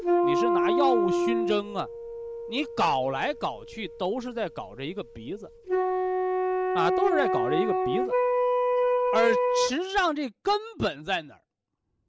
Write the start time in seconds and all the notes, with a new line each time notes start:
0.00 F4
1.60 A#4
5.65 F#4
8.08 B4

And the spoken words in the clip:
你是拿药物熏蒸啊？你搞来搞去都是在搞这一个鼻子，啊，都是在搞这一个鼻子。而实际上这根本在哪儿？